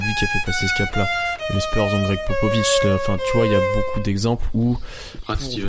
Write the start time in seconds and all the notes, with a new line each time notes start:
0.00 G#5
0.46 F#5
0.93 F5
1.38 D#5
2.28 C#5
3.18 C5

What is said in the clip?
lui qui a fait passer ce cap-là. Les Spurs ont Greg Popovich. Le- Enfin, tu vois, il y a beaucoup d'exemples où Brad pour Stevens.